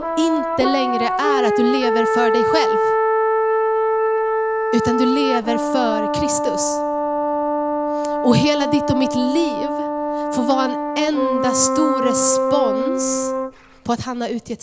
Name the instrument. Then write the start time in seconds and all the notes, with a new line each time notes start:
trombone
0.00 E4
0.63 F#4
1.22 G#4
1.81 A4
5.44 D4
11.12 C4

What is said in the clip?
inte längre är att du lever för dig själv. Utan du lever för Kristus. Och hela ditt och mitt liv får vara en enda stor respons på att han har utgett